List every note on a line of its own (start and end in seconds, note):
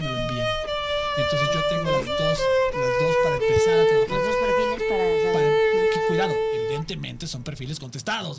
0.00 0.67 D#5
0.67 1.84 D5
1.84 2.01 C5
2.06 2.37 D5
2.37 2.71 C5
2.72 3.39 B4
3.39 4.08 A4
4.08 4.76 B4
4.78 6.82 A4